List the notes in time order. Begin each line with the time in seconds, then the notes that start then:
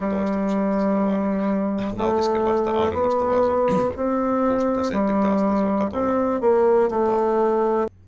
0.00 G3
1.97 A3
2.92 B3
3.96 C4
4.92 G3
5.92 C4
6.41 A#3
6.89 A3